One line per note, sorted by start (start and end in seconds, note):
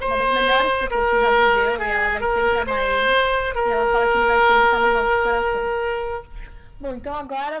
0.00 0.90 C5
0.90 1.78 A#4
1.78 2.20 G#4
2.20 2.65 A#4
2.66 3.54 C5
3.54 6.23 A#4